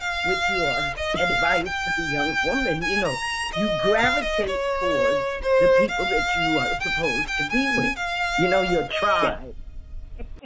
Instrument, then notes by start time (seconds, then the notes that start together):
violin
0.00 F5
0.97 D#5
1.16 F5
1.65 G5
2.81 G#5
3.04 A#5
3.52 D#5
3.98 F5
4.21 D#5
4.47 C#5
5.42 C5
5.88 F5
6.79 G5
7.03 G#5
7.27 G5
7.49 G#5
7.96 F5
8.90 D#5